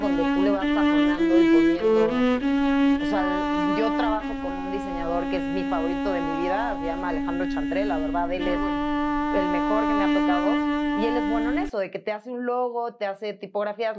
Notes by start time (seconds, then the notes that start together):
0.00 C#4
0.61 D4
1.18 E4
1.80 A3
2.09 B3
2.41 C#4
2.99 D4
4.20 C#4
8.38 D4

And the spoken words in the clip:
Donde tú le vas sazonando y poniendo. O sea, yo trabajo con un diseñador que es mi favorito de mi vida, se llama Alejandro Chantré, la verdad, él Muy es bueno. el mejor que me ha tocado. Y él es bueno en eso, de que te hace un logo, te hace tipografías,